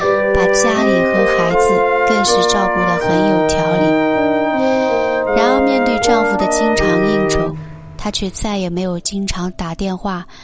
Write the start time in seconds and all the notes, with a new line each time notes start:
0.00 G3 G4 B4 D5
0.75 C4 C5 D#5
1.15 A#3
1.50 A3 F4 F5
2.26 A#3 A#4 D5
3.00 D#3 D#4 G5
3.77 D#4
4.15 D4
4.52 C4 C5
4.88 A#3
5.25 G#3 F5
6.01 A#3 D4 A#4
6.39 D#5
6.77 D#3 G4